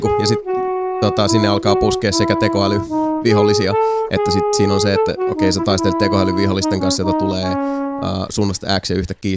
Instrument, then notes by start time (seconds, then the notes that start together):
saxophone
0.00 G#4
0.42 F#4
1.22 E4
1.62 F#4
2.07 E4
2.87 D#4
3.25 G#4
3.68 A4
4.13 G#4
4.91 A4
5.15 F#4
5.34 D#4
5.56 E4
5.67 F#4
5.75 E4
6.58 D#4
6.76 C#4
7.00 D#4
7.37 C#4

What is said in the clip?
kuin. Ja sitten tota, sinne alkaa puskea sekä tekoäly vihollisia, että sit siinä on se, että okei sä taistelet tekoälyvihollisten kanssa, jota tulee uh, suunnasta X ja yhtäkkiä